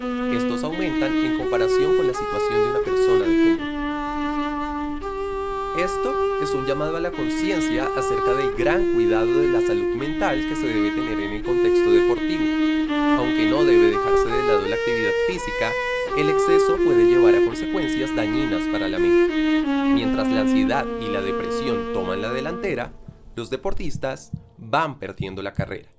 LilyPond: \new Staff \with { instrumentName = "viola" } { \time 4/4 \tempo 4 = 84 b4 dis'4 fis'4 gis'4 | fis'8 e'8 d'2 g'4~ | g'2 dis'4 g'4 | f'2 dis'2 |
f'4 dis'4 d'8 dis'8 f'8 g'8 | gis'8 ais'4 b'4 g'4 f'8~ | f'8 dis'2 f'8 dis'8 cis'8 | c'4 ais2. | }